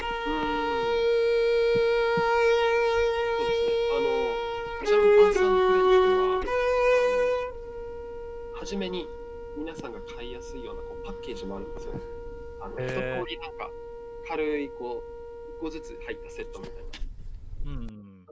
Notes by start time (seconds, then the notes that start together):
0.00 A#4
4.85 G#4
5.35 F#4
6.46 B4
7.50 A#4